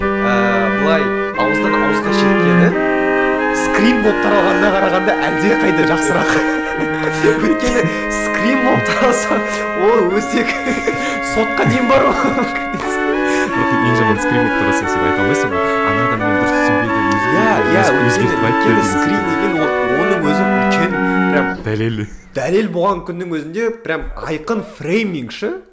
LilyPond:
<<
  \new Staff \with { instrumentName = "trumpet" } { \time 4/4 \tempo 4 = 89 d''2 c''4 d''4 | dis''4 gis''2 g''4~ | g''2. dis''4~ | dis''2. f''4~ |
f''2. fis''8 gis''8 | a''4 gis''4 fis''4 e''4 | fis''8 gis''8 a''4 gis''4 a''4 | fis''2 e''4 fis''4 | }
  \new Staff \with { instrumentName = "trumpet" } { \time 4/4 b'2 c''8 ais'8 gis'4 | g'4 gis'4 ais'2~ | ais'2. c''4~ | c''2. cis''4~ |
cis''2. a'8 b'8 | cis''4 b'4 a'8 b'8 cis''4 | d''4 cis''4 b'4 a'4~ | a'4 d''4 b'4 ais'4 | }
  \new Staff \with { instrumentName = "clarinet" } { \time 4/4 g'2 dis'4 f'4 | dis'2 f'4 dis'4~ | dis'1~ | dis'4 gis'2.~ |
gis'2. fis'4 | e'4 d'8 e'8 fis'8 g'8 a'4 | d'4 e'8 fis'8 gis'8 fis'8 e'4 | d'8 e'8 fis'4 b4 cis'4 | }
  \new Staff \with { instrumentName = "cello" } { \time 4/4 g2 gis4 g8 f8 | c'2 d'4 dis'4~ | dis'2 dis4 gis4~ | gis2. cis'4~ |
cis'2. d'4 | cis'8 a8 b8 cis'8 d'4 cis'4 | b4 cis'8 dis'8 e'8 d'8 cis'4 | d'8 cis'8 b8 a8 g4 fis4 | }
>>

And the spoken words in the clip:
ә, былай ауыздан ауызға жеткені скрим болып таралғанына қарағанда әлде қайда жақсырақ. өйткені скрим болып таралса ол өсек сотқа дейін баруы мүмкін бірақ ең жаман скрим болып тараса сен айта алмайсың ғой. Ана адам мені дұрыс түсінбеді өзге иә иә өйткені өзгертіп айтты өйткені деген скрин деген ол оның өзі үлкен прям дәлел. дәлел болған күннің өзінде прям айқын фрейминг ше